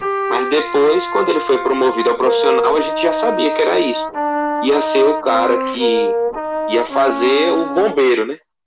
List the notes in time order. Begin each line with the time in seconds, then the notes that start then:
0.01 G4
0.55 F4
2.22 A#3
2.75 D#4
4.14 D4
4.70 D#4
5.24 C4
5.78 A#3
6.34 D#4
6.89 C#4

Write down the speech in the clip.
mas depois, quando ele foi promovido ao profissional, a gente já sabia que era isso. Ia ser o cara que ia fazer o bombeiro, né?